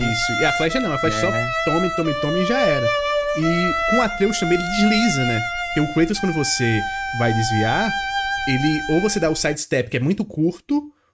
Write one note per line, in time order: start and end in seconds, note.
0.00 0.68 F5
0.68 2.05 E5
2.05 3.41 D5
3.42 4.06 E5
4.06 6.10 F5
6.14 9.54 G5